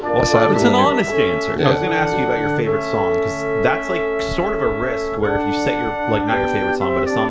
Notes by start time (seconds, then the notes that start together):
0.00 A#3 D4 F4 D5
0.28 A3
0.53 G3 A#4 E5
1.05 A3 C#4 A4
1.54 D3 D4 F#5
1.84 E3
2.11 F#3
2.37 D3
2.62 A3 C#4 E5
5.22 D4 F#5
6.26 B3 G4 G5
6.80 C4 E5
7.05 D4 D5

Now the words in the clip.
Well, Aside it's an new- honest answer. Yeah. I was going to ask you about your favorite song because that's like sort of a risk where if you set your like not your favorite song, but a song